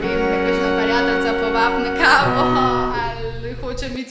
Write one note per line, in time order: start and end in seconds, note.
0.00 2.21 F#3
0.00 2.20 C#4
0.00 2.20 A#4
0.00 2.20 F#5
2.20 2.95 B2
2.20 2.96 B3
2.20 2.93 F#4
2.20 2.93 D#5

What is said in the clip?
vem, me kakšna prijateljica povab na kavo, ali hoče biti